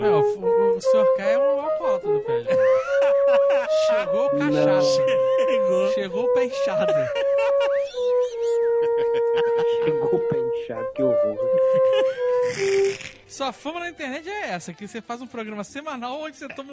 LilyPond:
\new Staff \with { instrumentName = "horn" } { \time 4/4 \tempo 4 = 148 gis'4 ais'4 c''4 cis''4 | dis''8 c''8 gis'8 ais'8 c''4 cis''4~ | cis''4 dis''4 cis''4 c''4~ | c''2. b'4 |
cis''8 dis''4 cis''2 b'8~ | b'8 ais'2.~ ais'8~ | ais'2~ ais'8 c''8 d''4 | c''2 b'4 g'4 | }